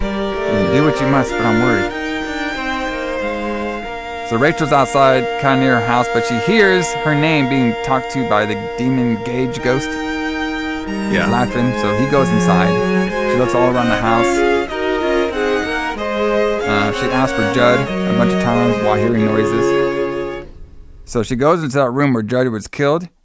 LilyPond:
<<
  \new Staff \with { instrumentName = "violin" } { \time 4/4 \tempo 4 = 94 d''2 f''4 g''4~ | g''4 f''2.~ | f''1~ | f''2. g''4~ |
g''4 ais''4 gis''2~ | gis''4. fis''8 f''4 dis''4 | fis''4 dis''4 f''8 fis''16 gis''16 fis''8 f''8 | dis''2 cis''2 | }
  \new Staff \with { instrumentName = "violin" } { \time 4/4 ais'1 | c''2 ais'2~ | ais'1~ | ais'1~ |
ais'2 c''4 cis''4~ | cis''8 c''8 cis''8 dis''8 cis''8 gis'8 ais'4 | gis'8 ais'8 c''4 cis''2~ | cis''4 c''4 gis'2 | }
  \new Staff \with { instrumentName = "viola" } { \time 4/4 g'2 f'4 dis'4~ | dis'2 d'2~ | d'1~ | d'2. dis'4~ |
dis'2. gis'4~ | gis'8 fis'8 f'8 dis'8 f'4 fis'8 f'8 | dis'4 gis'2 cis'4 | ais'4 gis'8 fis'8 f'2 | }
  \new Staff \with { instrumentName = "cello" } { \time 4/4 g8 a8 ais8 c'8 d'4 dis'8 d'8 | c'8 ais8 gis4 ais2~ | ais1~ | ais2. dis'4~ |
dis'4 g4 gis4 f4 | fis8 gis8 ais8 c'8 cis'4 dis'8 cis'8 | c'8 ais8 gis4 cis'8 c'8 ais8 gis8 | fis4 gis4 cis2 | }
>>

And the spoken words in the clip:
Do what you must, but I'm worried." So Rachel's outside, kind of near her house, but she hears her name being talked to by the demon Gage ghost. She's Yeah. laughing. So he goes inside. She looks all around the house. Uh, she asks for Judd a bunch of times while hearing noises. So she goes into that room where Judd was killed,